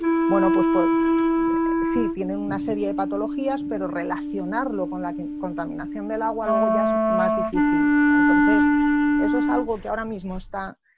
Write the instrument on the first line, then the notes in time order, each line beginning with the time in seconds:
clarinet
0.00 E4
2.14 D4
6.42 A3
7.52 D4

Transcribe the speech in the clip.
bueno, pues, pues sí, tienen una serie de patologías, pero relacionarlo con la contaminación del agua luego ya es más difícil. Entonces, eso es algo que ahora mismo está,